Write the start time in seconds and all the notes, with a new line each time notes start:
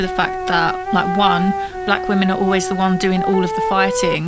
0.02 F#4
0.84 G4
1.70 F#4
3.15 G4
3.32 A4
3.74 B4